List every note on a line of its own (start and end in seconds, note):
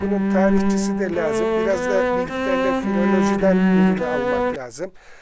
0.00 1.12 G3
1.14 1.70 A3
1.70 2.27 B3
2.28 2.82 C4
2.82 3.39 G3
3.41 3.97 F#3
3.98 4.54 B3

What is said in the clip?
bunun tarihçisi de lazım. Biraz da bir iki tane de filolojiden birini almak lazım.